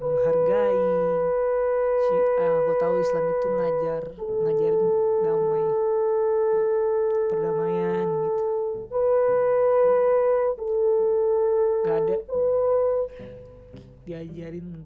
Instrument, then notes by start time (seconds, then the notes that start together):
horn
0.00 B4
4.17 A4
8.90 B4
10.58 A4
12.28 B4